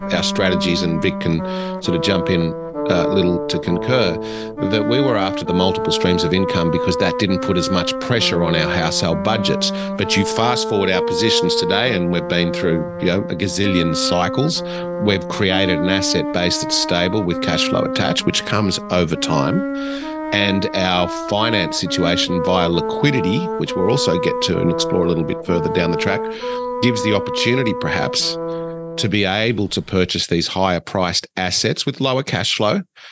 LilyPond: \new Staff \with { instrumentName = "bassoon" } { \time 4/4 \tempo 4 = 66 g4. fis8 e4 d4 | a,4 d'4 a4 b4 | c'4 f4 g4 a4 | ais4 f2 c'4 |
f4 d'4 dis'4 c'4 | gis4 cis'4 dis'4 e'8 dis'8 | cis'8 b8 a4 b4 e4 | a4 b2 e4 | }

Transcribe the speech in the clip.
Our strategies, and Vic can sort of jump in uh, little to concur that we were after the multiple streams of income because that didn't put as much pressure on our household budgets. But you fast forward our positions today, and we've been through you know a gazillion cycles. We've created an asset base that's stable with cash flow attached, which comes over time. And our finance situation via liquidity, which we'll also get to and explore a little bit further down the track, gives the opportunity perhaps to be able to purchase these higher priced assets with lower cash flow,